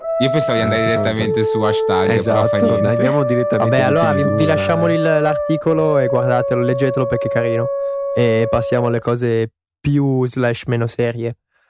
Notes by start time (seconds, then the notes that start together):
0.00 E5
1.16 A4
2.24 D5
5.66 C#5